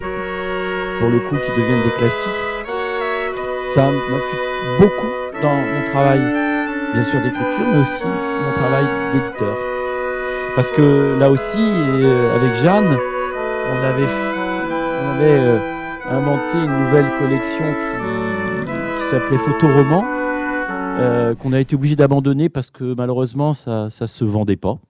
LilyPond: <<
  \new Staff \with { instrumentName = "trumpet" } { \time 4/4 \tempo 4 = 90 cis''2 dis''4 e''4 | fis''8 e''8 dis''2. | e''4 fis''8 g''8 a''4 g''4 | fis''2 dis''2~ |
dis''4 e''4 fis''4 dis''8 cis''8 | dis''4 e''8 fis''8 g''2 | fis''4 e''2 d''4 | e''8 d''8 cis''4 b'4 a'4 | }
  \new Staff \with { instrumentName = "oboe" } { \time 4/4 ais'2 b'2 | cis''4 b'2. | a'2. b'4 | cis''2 b'2~ |
b'2 cis''4 b'4~ | b'1~ | b'8 a'8 g'4 a'2 | b'4 a'4 fis'2 | }
  \new Staff \with { instrumentName = "clarinet" } { \time 4/4 fis'2. gis'4 | fis'1 | e'4 d'2. | cis'2 fis'2~ |
fis'4 gis'4 fis'2~ | fis'4 e'2. | dis'4 e'2 fis'4 | e'2 d'4 cis'4 | }
  \new Staff \with { instrumentName = "bassoon" } { \time 4/4 fis2 b8 ais8 gis4 | ais4 b2. | cis'4 d'4 cis'4 b4 | ais2 b2 |
ais4 gis4 ais4 b4 | a4 g8 fis8 e2 | b4 c'4 cis'4 fis4 | gis4 a4 b4 fis4 | }
>>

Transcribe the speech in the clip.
pour le coup, qui deviennent des classiques, ça m'influe beaucoup dans mon travail, bien sûr, d'écriture, mais aussi mon travail d'éditeur. Parce que là aussi, euh, avec Jeanne, on avait, euh, inventé une nouvelle collection qui, s'appelait Photoroman, euh, qu'on a été obligé d'abandonner parce que malheureusement ça ne se vendait pas.